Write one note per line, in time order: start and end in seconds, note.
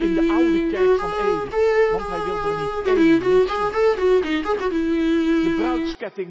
0.00 0.74 E4
0.74 0.98 F#4
0.98 1.47 G#4
1.52 1.98 A4
1.98 2.85 G#4
2.85 2.96 F#4
2.96 3.21 E4
3.21 3.46 F#4
3.48 3.73 G#4
3.73 3.97 A4
3.97 4.21 F#4
4.23 4.44 D#4
4.44 4.56 G#4
4.60 4.70 F#4
4.70 5.94 E4